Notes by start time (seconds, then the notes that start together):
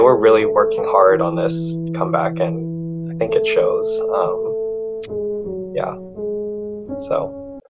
0.00 G#3
0.39 A3
1.07 E3
3.26 A3
5.08 G#3
5.44 F#3
6.15 G#3
6.88 C#4